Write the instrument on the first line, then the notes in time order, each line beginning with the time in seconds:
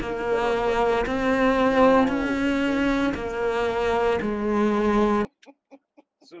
cello
0.00 A#3
1.06 C4
2.07 C#4
3.14 A#3
4.21 G#3